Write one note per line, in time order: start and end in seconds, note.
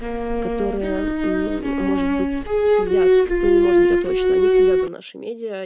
0.00 0.81 A#3
0.83 1.62 D#4
1.62 2.43 C#4
2.46 2.86 G#4
2.86 3.27 F#4
3.27 4.05 F4
4.05 4.86 F#4